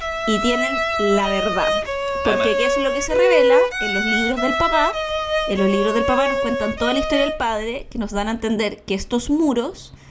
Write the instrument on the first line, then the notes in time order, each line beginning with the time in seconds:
violin
0.00 E5
1.22 D#5
1.85 C#5
3.09 B4
3.71 F#5
4.36 E5
4.92 D#5
5.55 C#5
6.77 D#5